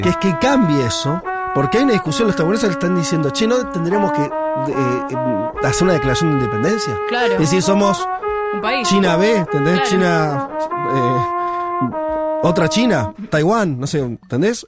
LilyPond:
\new Staff \with { instrumentName = "trombone" } { \time 4/4 \tempo 4 = 146 e'2. fis'4~ | fis'4 cis'2.~ | cis'4. d'4 dis'4 cis'8~ | cis'8 dis'4 gis'2~ gis'8~ |
gis'4. ais'8 cis'8 dis'8 f'8 fis'8 | gis'4 fis'8 f'8 dis'4 gis'4~ | gis'4 cis'8 dis'8 f'2~ | f'4 dis'2. | }